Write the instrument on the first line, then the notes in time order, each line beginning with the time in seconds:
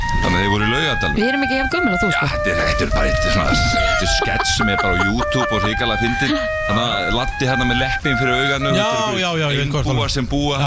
trumpet
0.00 A#5
0.59 G#5
1.19 G5
1.71 F5
2.30 D5
2.90 D#5
3.46 F5
4.05 G5
4.58 F5
5.18 D5
5.71 G5
6.30 D#5
6.89 F5
7.18 G5
7.31 G#5
7.45 G5
8.03 F5
8.60 D#5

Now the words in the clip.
þannig að þeir voru í laugadalum Við erum ekki jafn gummul og þú, Já, sko. þetta er, þetta er bara er skets sem er bara á YouTube og hrikalega fyndin Þannig að Latti hérna með leppin fyrir auganu Já, já, já, talar um. sem búa Já.